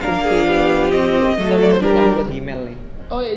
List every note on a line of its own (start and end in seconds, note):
0.00 0.46 A#3
0.00 0.91 D4
0.00 0.23 A#4
0.00 0.90 F5
0.23 0.46 G#4
0.46 0.92 B3
0.46 1.37 G4
0.90 1.36 C4
0.90 1.37 C4
0.90 1.58 D#5
1.37 1.80 F#3
1.37 1.80 A3
1.37 1.81 A4
1.61 1.71 D5
1.71 1.82 C5
1.80 2.26 G3
1.80 2.25 D4
1.80 2.27 G4
1.80 2.27 A#4